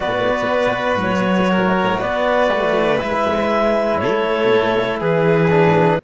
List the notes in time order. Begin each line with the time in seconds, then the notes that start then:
0.00 B3 F#4 B4 D5
0.96 F#3
1.02 C#5
1.50 A#4
2.00 B3 B4 D5
2.51 A3
2.98 G#3 E4 E5
3.98 A3 A4 C#5
5.00 E3 G#4 B4
5.49 D4